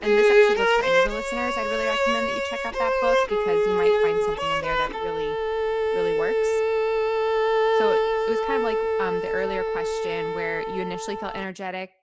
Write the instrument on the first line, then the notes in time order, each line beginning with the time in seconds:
violin
0.03 G#4
0.56 A#4
0.81 C5
1.08 C#5
2.73 C5
3.28 G#4
4.37 C#5
4.62 B4
4.92 A4